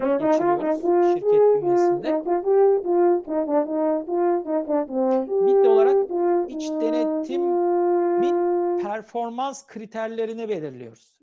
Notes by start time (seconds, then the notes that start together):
0.00 C#4
0.20 D#4
0.39 F4
0.59 D#4
0.82 F4
1.21 G#4
1.61 F4
2.04 D#4
2.25 F4
2.43 G4
2.84 F4
3.27 D#4
3.47 D4
3.65 D#4
4.07 F4
4.45 D#4
4.67 D4
4.87 C4
5.27 G4
6.09 F4
6.51 D#4
7.29 F4